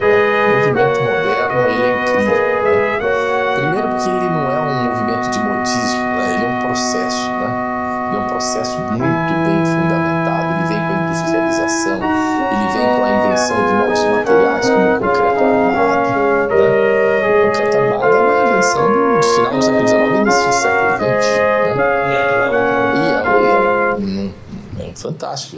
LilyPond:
<<
  \new Staff \with { instrumentName = "trumpet" } { \time 4/4 \tempo 4 = 80 dis''4 fis''4 dis''4. e''8 | fis''4 dis''2.~ | dis''1 | gis''1 |
ais''4.~ ais''16 gis''4~ gis''16 fis''4 | f''2 dis''2 | f''4 cis''4 dis''4 f''4 | dis''4 f''4 fis''4 f''4 | }
  \new Staff \with { instrumentName = "horn" } { \time 4/4 b'4 cis''4 b'2 | cis''4 b'2.~ | b'1~ | b'1~ |
b'4 dis''4 gis'4 ais'4 | gis'4 cis''2. | c''4 ais'4 gis'4. ais'8 | c''4 cis''2 c''4 | }
  \new Staff \with { instrumentName = "trombone" } { \time 4/4 gis'4 fis'2 gis'4 | fis'1~ | fis'1 | e'1 |
fis'2 f'8 dis'8 cis'8 dis'8 | f'8 dis'8 cis'4 ais'4 gis'4 | f'2 dis'4 f'8 fis'8 | gis'2 cis'4 f'4 | }
  \new Staff \with { instrumentName = "tuba" } { \time 4/4 gis4 ais4 b4 ais8 gis8 | ais4 b2.~ | b1 | e2. e'4 |
dis'8 cis'8 b2 ais8 c'8 | cis'8 c'8 ais8 gis8 g4 gis4 | a4 ais4 c'4 cis'4 | gis4 cis'4 ais4 gis4 | }
>>